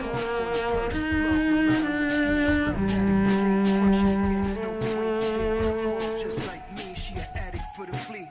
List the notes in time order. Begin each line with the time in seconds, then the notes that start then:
0.00 A#3
0.91 D#4
1.82 D4
2.76 G3
4.55 A3